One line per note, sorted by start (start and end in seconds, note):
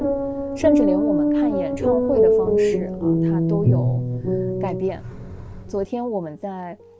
0.00 0.61 C#4
0.62 1.50 D4
1.50 1.80 C#4
1.83 2.13 B3
2.14 2.44 A3
2.45 2.71 G#3
2.71 3.01 F#3
3.01 3.61 E3
3.64 4.24 B2
4.24 4.85 F#3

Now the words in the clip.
甚至连我们看演唱会的方式啊，它都有改变。昨天我们在